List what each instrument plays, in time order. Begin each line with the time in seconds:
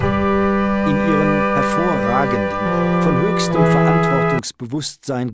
0.00 double bass G3, trombone G4, violin B4, flute D5
2.64 double bass F3
3.51 double bass E3, trombone G#4, flute E5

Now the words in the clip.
In ihren hervorragenden, von höchstem Verantwortungsbewusstsein